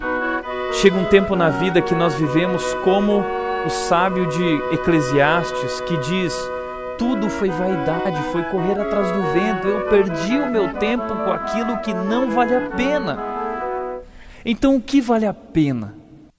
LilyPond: <<
  \new Staff \with { instrumentName = "flute" } { \time 4/4 \tempo 4 = 137 b'8 cis''8 dis''4 e''4 fis''4~ | fis''4 dis''2 fis''4~ | fis''4 dis''2.~ | dis''1 |
e''4 fis''2 gis''8 fis''8 | e''4 fis''4 d''4 e''4~ | e''8 d''8 cis''8 d''8 e''4 cis''4 | b'4 a'4 gis'4 fis'4 | }
  \new Staff \with { instrumentName = "oboe" } { \time 4/4 fis'4 b'2 ais'4 | cis''4 b'2 cis''4~ | cis''4 b'2.~ | b'1~ |
b'8 ais'8 b'2. | cis''2~ cis''8 b'16 a'16 b'8 gis'8 | a'8 b'8 e'2~ e'8 a'8 | gis'4 fis'4 e'2 | }
  \new Staff \with { instrumentName = "clarinet" } { \time 4/4 dis'8 e'8 fis'4 gis'4 cis'4 | fis'1~ | fis'1~ | fis'1 |
e'4 dis'8 e'8 fis'8 dis'8 e'8 fis'8 | gis'4 fis'2 e'8 d'8 | cis'8 b8 a4 b4 a8 e'8~ | e'8 d'8 cis'8 b16 a16 b2 | }
  \new Staff \with { instrumentName = "bassoon" } { \time 4/4 b,4 b8 ais8 gis4 fis4 | ais4 b2 ais4~ | ais4 b2.~ | b1 |
cis'4 b8 cis'8 dis'8 b8 e'8 dis'8 | cis'8 b8 ais8 fis8 b8 a8 gis8 e8 | fis8 gis8 a4 gis4 a8 cis8 | e4 fis4 gis8 a8 b4 | }
>>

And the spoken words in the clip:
Chega um tempo na vida que nós vivemos como o sábio de Eclesiastes, que diz: tudo foi vaidade, foi correr atrás do vento, eu perdi o meu tempo com aquilo que não vale a pena. Então, o que vale a pena?